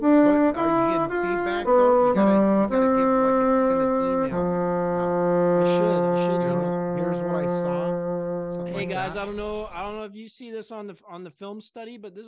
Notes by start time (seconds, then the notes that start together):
0.00 D4
0.55 E4
1.09 F4
1.65 B3
2.15 G3
2.69 C4
4.30 F3